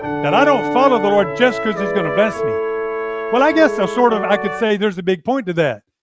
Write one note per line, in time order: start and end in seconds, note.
0.00 0.61 D3
0.00 1.15 D4
0.00 1.75 A4
0.00 1.18 F#5
0.61 1.19 D4
1.20 1.72 C#4
1.20 4.06 E4
1.20 1.75 E5
1.72 2.29 G#3
1.72 2.33 B4
1.72 2.32 D5
2.32 3.49 A3
2.32 4.63 A4
2.32 4.05 C#5
3.51 4.08 G#3
4.06 4.63 F#3
4.06 4.63 F#4
4.06 4.63 D5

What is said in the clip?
That I don't follow the Lord just because He's going to bless me. Well, I guess I sort of I could say there's a big point to that.